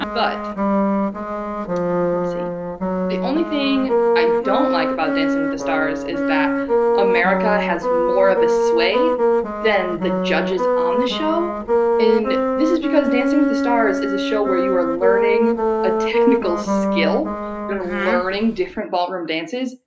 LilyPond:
\new Staff \with { instrumentName = "bassoon" } { \time 4/4 \tempo 4 = 108 gis4 g4 gis4 f4~ | f4 fis4 gis4 ais4 | c'4 cis'4 cis4 cis'4 | ais4 fis4 b4 ais4 |
b8 ais8 gis4 fis4 b4 | gis4 ais4 c'4 cis'4~ | cis'2 c'4 ais4 | a4 ais8 gis8 g4 gis4 | }